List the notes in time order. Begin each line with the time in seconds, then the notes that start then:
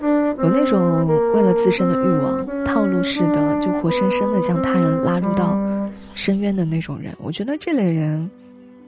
0.00 D4
0.36 C4
1.07 A#3
1.76 C4
2.45 C#4
3.14 D4
3.86 B3
4.52 C4
5.20 G3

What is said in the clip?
有那种为了自身的欲望，套路式的就活生生的将他人拉入到深渊的那种人，我觉得这类人